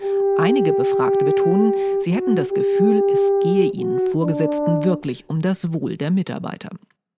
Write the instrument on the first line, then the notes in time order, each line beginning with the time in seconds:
horn
0.00 G4
2.09 F#4
2.48 G4
3.77 F#4
4.21 D4